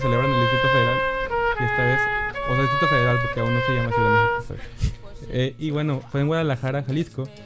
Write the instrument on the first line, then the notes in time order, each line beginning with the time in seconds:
oboe
0.00 C5
1.29 A#4
1.55 G#4
2.34 C#5
3.36 C5
3.90 A#4